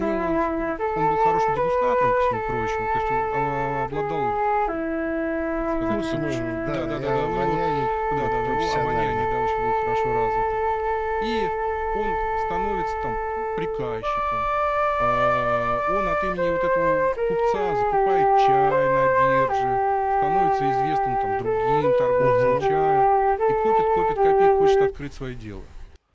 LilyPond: \new Staff \with { instrumentName = "flute" } { \time 4/4 \tempo 4 = 77 e'4 a'4 b'4 a'4~ | a'4 gis'4 e'2~ | e'4 a'2.~ | a'1~ |
a'2 d''2~ | d''4 c''4 ais'8 gis'8 g'4 | c''4 g'2~ g'8 a'8 | b'4 g'4 a'4 g'4 | }